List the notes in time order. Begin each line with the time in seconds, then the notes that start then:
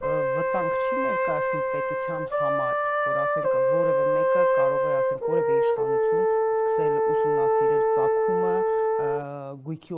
0.01 C5
2.30 D5
3.44 C5
5.21 A#4
5.76 A4